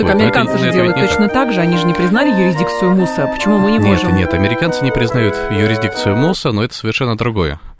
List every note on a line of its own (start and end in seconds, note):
0.00 0.43 G3
0.00 0.42 D4
0.00 0.42 B4
0.00 0.18 G5
0.18 0.39 F5
0.42 0.85 C4
0.42 0.63 D#4
0.42 0.66 G4
0.42 0.87 D#5
0.66 0.85 D#4
0.66 0.87 G#4
0.85 1.28 A#3
0.85 1.28 D4
0.85 2.12 A#4
0.85 1.28 F5
1.28 1.70 D#4
1.28 2.13 G5
1.71 2.13 D4
1.71 2.13 F4
2.13 2.55 C4
2.13 2.55 D#4
2.13 2.55 C5
2.13 2.52 A5
2.52 2.97 A#3
2.52 2.97 F4
2.52 2.98 D5
2.52 2.95 A#5
2.97 3.39 C4
2.97 3.39 D#4
2.97 3.38 D#5
2.97 4.23 A5
3.38 3.82 D4
3.38 3.81 F4
3.38 3.80 D5
3.82 4.24 D#4
3.82 4.24 F#4
3.82 4.04 C5
4.04 5.52 B4
4.23 4.65 E4
4.23 4.64 E4
4.23 4.66 G5
4.64 4.86 B3
4.64 5.07 D#4
4.64 5.10 F#5
4.88 5.09 A3
5.08 5.51 G#3
5.08 5.93 E4
5.08 5.29 E5
5.29 6.35 F#5
5.51 5.94 A3
5.51 5.93 C#5
5.93 6.35 B3
5.93 6.35 D#4
5.93 6.14 B4
6.15 6.35 A4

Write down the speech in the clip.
Ну так американцы это, же делают точно так. так же, они же не признали юрисдикцию Муса, почему мы не можем? Нет, нет, американцы не признают юрисдикцию Муса, но это совершенно другое.